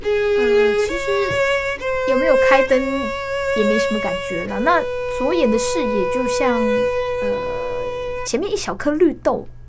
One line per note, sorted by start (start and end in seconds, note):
0.03 0.88 G#4
0.88 1.77 C#5
1.80 2.67 C5
2.67 4.47 C#5
4.49 8.28 B4